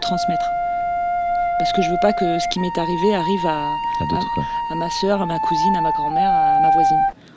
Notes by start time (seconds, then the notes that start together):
0.00 F5
2.55 A#5
5.10 A5
6.10 G5